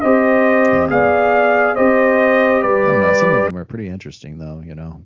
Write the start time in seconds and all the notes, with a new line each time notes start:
0.00 C4 G4 C5 D#5
0.89 B3 G#4 D5 F5
1.75 C4 G4 C5 D#5
2.62 G3 B4 D5